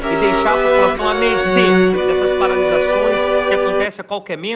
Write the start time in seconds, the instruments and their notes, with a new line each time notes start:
0.00 cello C#4, viola G4, violin A#4 E5
0.47 cello B3, violin B4
0.97 cello A#3, viola F#4, violin C#5 F#5
1.44 cello F#3
1.93 cello B3, violin B4 D5
2.89 viola G4